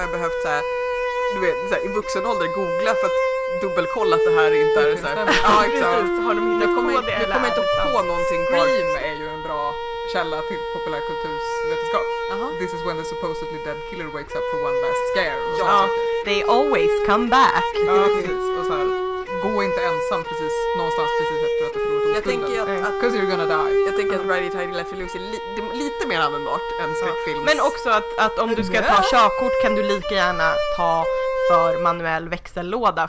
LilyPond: \new Staff \with { instrumentName = "violin" } { \time 4/4 \tempo 4 = 60 b'2 c''2 | a'4 ais'4 f'4 d''4 | c''4 ais'2.~ | ais'2~ ais'16 b'4 ais'8.~ |
ais'16 gis'4 ais'8 gis'8 fis'4 b'8.~ | b'16 ais'4. gis'8 g'4.~ g'16~ | g'4 ais'2.~ | ais'4 c''4 d''4 c''4 | }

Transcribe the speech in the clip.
jag behövt så här, du vet, så här, i vuxen ålder googla för att dubbelkolla att det här inte är så här. Ja, precis, har de hittat kommer, på det eller kommer är jag det inte sant? på någonting var. Scream är ju en bra källa till populärkultursvetenskap. Jaha. This is when the supposedly dead killer wakes up for one last scare och Ja. saker. They always come back. Ja, precis. Och så här, gå inte ensam precis någonstans precis efter att du förlorat Jag oskulden. tänker ju Nej. att, att you're gonna die. jag tänker att Righty Tighty Lefty Lucy är li, lite mer användbart än skräckfilms... Men också att, att om du ska ta körkort kan du lika gärna ta för manuell växellåda